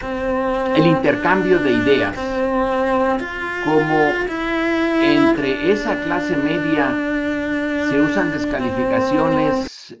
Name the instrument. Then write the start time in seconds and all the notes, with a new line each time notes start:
cello
0.01 C4
1.05 D4
2.15 C4
3.19 F4
4.28 E4
5.36 D4
8.58 C4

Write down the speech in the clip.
el, intercambio de ideas, como entre esa clase media se usan descalificaciones